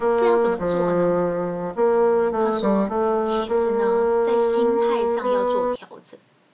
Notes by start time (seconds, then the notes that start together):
0.00 A#3
0.58 F3
1.75 A#3
2.31 A3
2.61 G3
2.88 A3
3.48 A#3
5.21 B3